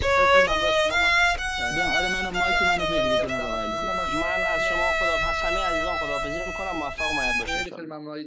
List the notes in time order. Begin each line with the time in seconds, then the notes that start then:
0.02 C#5
0.47 D#5
0.90 F5
1.37 F#5
2.34 F5
2.78 D#5
3.28 E5
6.97 G#5
7.47 G5